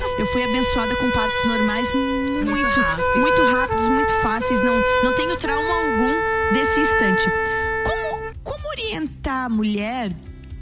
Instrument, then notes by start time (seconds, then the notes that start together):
oboe
0.00 B4
2.45 C#5
2.97 B4
3.68 A4
4.40 B4
5.43 A4